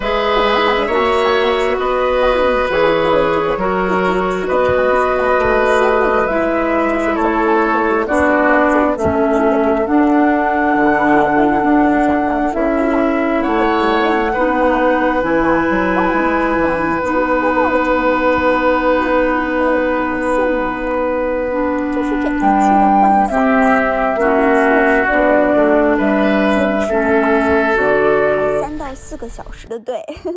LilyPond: <<
  \new Staff \with { instrumentName = "flute" } { \time 4/4 \tempo 4 = 67 e''2 dis''4 cis''4~ | cis''4 dis''2 e''4 | cis''4 d''4 e''4 fis''4~ | fis''2 e''4 fis''4~ |
fis''4 gis''2 fis''4~ | fis''1~ | fis''4 g''4 e''2 | d''4 e''2 d''4 | }
  \new Staff \with { instrumentName = "oboe" } { \time 4/4 b'4 cis''4 b'2 | ais'4 b'2. | a'4 fis'4 a'2~ | a'2. cis''4 |
b'1~ | b'1~ | b'2 g'4 fis'4~ | fis'4 b'4 a'2 | }
  \new Staff \with { instrumentName = "clarinet" } { \time 4/4 gis'4 fis'2 gis'4 | fis'2. e'4~ | e'4 d'4 cis'4 d'4~ | d'2 e'2 |
dis'4 e'2 dis'4~ | dis'1 | d'2 c'4 cis'4 | d'2 cis'4 fis'4 | }
  \new Staff \with { instrumentName = "bassoon" } { \time 4/4 gis4 ais4 b4 e4 | fis4 b4 a4 gis4 | a4 b4 a4 d'4 | d4 d'4 cis'4 a4 |
b4 e8 fis8 gis8 e8 b4~ | b1~ | b4 g4 c'4 ais4 | b8 a8 g4 a4 d4 | }
>>